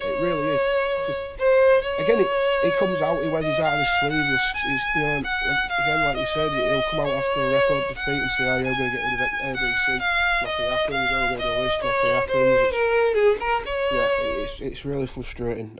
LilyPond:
\new Staff \with { instrumentName = "violin" } { \time 4/4 \tempo 4 = 132 cis''2. c''4 | cis''2.~ cis''8 dis''8 | f''4 fis''4 gis''4. fis''8~ | fis''8 f''4 dis''2 cis''8~ |
cis''4. fis''4. gis''4~ | gis''4 fis''4 f''4 dis''4 | f''4 dis''4 cis''4 c''4 | ais'4 gis'8 ais'8 cis''2 | }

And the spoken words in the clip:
It really is mm. because again, it, he comes out, he wears his heart on his sleeve. He'll, he's, you know, like again, like we said, he'll come out after a record defeat and say, "Oh yeah, we're going to get rid of ABC." Nothing happens. Oh, we're going to do this. Nothing happens. It's yeah, it's it's really frustrating.